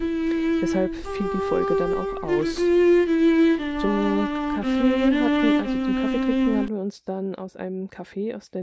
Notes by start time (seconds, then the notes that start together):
0.00 E4
1.04 G4
2.28 F4
2.41 E4
2.57 F4
3.07 E4
3.58 D4
4.62 C4
5.11 D4
5.63 C4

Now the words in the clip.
Deshalb fiel die Folge dann auch aus. Zum Kaffee hatten, also zum Kaffeetrinken hatten wir uns dann aus einem Café aus der